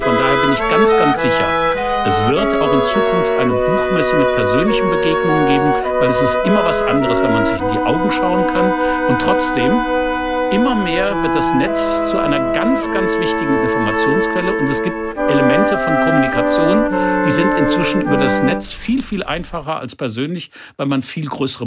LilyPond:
<<
  \new Staff \with { instrumentName = "flute" } { \time 4/4 \tempo 4 = 103 e''4. fis''8 gis''4 fis''4 | e''2 dis''2 | cis''4 fis''4 dis''4 e''4~ | e''4 fis''2.~ |
fis''2. gis''4 | e''2 cis''2~ | cis''2 d''4 e''4 | d''4 c''2 b'4 | }
  \new Staff \with { instrumentName = "oboe" } { \time 4/4 b'4 cis''8 dis''8 e''4 dis''4 | cis''2 b'2 | cis''2 b'2 | ais'4 b'2.~ |
b'1~ | b'2 a'2~ | a'2 g'2~ | g'4 a'2 g'4 | }
  \new Staff \with { instrumentName = "clarinet" } { \time 4/4 gis'4 a'4 b'4. a'8 | gis'4 fis'2.~ | fis'2. gis'4 | fis'8 e'8 dis'2.~ |
dis'2. e'4~ | e'1~ | e'2 d'4 c'4 | d'1 | }
  \new Staff \with { instrumentName = "bassoon" } { \time 4/4 e'4 a4 e4 gis4 | cis'8 b8 ais4 b2 | ais2 b4 gis4 | cis'4 b2.~ |
b2. e4 | gis2 a2~ | a2 b4 c'4 | b4 fis4 d4 g4 | }
>>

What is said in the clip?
Von daher bin ich ganz, ganz sicher, es wird auch in Zukunft eine Buchmesse mit persönlichen Begegnungen geben, weil es ist immer was anderes, wenn man sich in die Augen schauen kann. Und trotzdem, immer mehr wird das Netz zu einer ganz, ganz wichtigen Informationsquelle und es gibt Elemente von Kommunikation, die sind inzwischen über das Netz viel, viel einfacher als persönlich, weil man viel größere